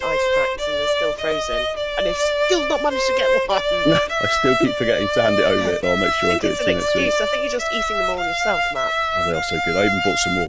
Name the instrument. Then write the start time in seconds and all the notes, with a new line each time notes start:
violin
0.00 C5
0.57 D5
1.18 D#5
1.76 D5
2.89 C5
3.50 D5
4.08 E5
4.65 D5
5.83 E5
6.41 D5
7.58 E5
8.17 F5
8.75 E5
9.33 F5